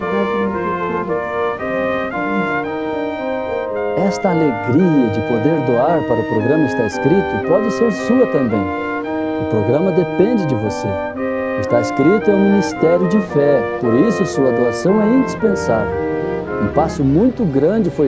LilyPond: <<
  \new Staff \with { instrumentName = "trumpet" } { \time 4/4 \tempo 4 = 113 d''4 c''4 d''4 dis''4 | f''4 g''2 f''4~ | f''4 g''2 ais''4 | gis''4 g''4 dis''2 |
f''4 g''2.~ | g''4 dis''4 f''4 g''4 | f''8 dis''8 d''4 dis''4 d''4 | c''4 ais'4 g'4 f'8 g'16 gis'16 | }
  \new Staff \with { instrumentName = "horn" } { \time 4/4 ais'4. a'8 ais'4 c''4 | ais'2 c''2 | ais'1 | gis'4 g'2 c''4 |
ais'2.~ ais'8 c''8 | d''4 c''4. ais'4. | a'4 f'2.~ | f'8 dis'8 d'4 dis'2 | }
  \new Staff \with { instrumentName = "trombone" } { \time 4/4 f'2. g'4 | f'4 dis'2. | d'4 dis'2.~ | dis'4 d'4 c'4 g'4 |
f'4 dis'2. | d'4 g'4 f'4 dis'8 d'8 | c'4 ais4 c'4 ais4 | a4 ais2 c'8 gis8 | }
  \new Staff \with { instrumentName = "tuba" } { \time 4/4 ais4 f4 ais4 c'4 | d'4 dis'8 d'8 c'8 ais8 gis4 | ais4 dis2 dis'4 | c'4 b4 c'2 |
d'4 dis'4 dis4 dis'4 | b4 c'4 d'4 dis'4 | f4 ais4 a4 ais4 | f4 g8 f8 dis8 f8 gis8 f8 | }
>>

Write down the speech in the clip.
Agora vou morrer feliz. Amém. Esta alegria de poder doar para o programa Está Escrito pode ser sua também. O programa depende de você. O Está Escrito é um ministério de fé, por isso sua doação é indispensável. Um passo muito grande foi